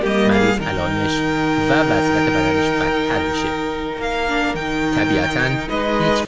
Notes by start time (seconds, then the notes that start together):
0.00 G3 A#3 G4 D#5
0.31 G#4 F5
0.58 D#3 D#4 A#4 G5
3.97 A#3 F5
4.28 D4
4.54 D#3 D#4 G5
5.68 G#3 B4 D#5